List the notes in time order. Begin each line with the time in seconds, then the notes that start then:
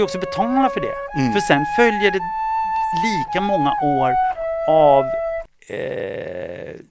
0.00 C#5
1.07 G#5
2.17 A5
3.27 G#5
3.78 F#5
4.34 E5